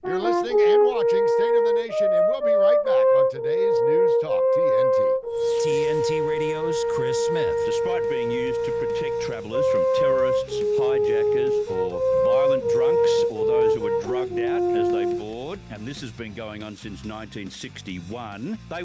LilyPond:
\new Staff \with { instrumentName = "horn" } { \time 4/4 \tempo 4 = 126 fis'8 f'8 gis'4 ais'2 | dis''4 d''4 c''4 ais'4~ | ais'4 c''2 ais'4~ | ais'1~ |
ais'1 | c''2 gis'2~ | gis'8 ais'8 c''4. ais'4. | a'4 ais'8 fis'8 f'2 | }